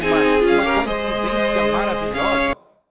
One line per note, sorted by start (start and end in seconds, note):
0.00 0.44 C4
0.00 0.39 D#4
0.00 0.65 G#4
0.00 0.43 G#5
0.39 0.85 C#4
0.39 0.61 F4
0.47 0.86 F5
0.63 0.84 G4
0.63 0.86 A#4
0.85 2.12 G#3
0.85 2.53 G#4
0.85 2.14 C5
0.85 2.13 D#5
2.13 2.53 C#4
2.13 2.53 C#5
2.13 2.53 F5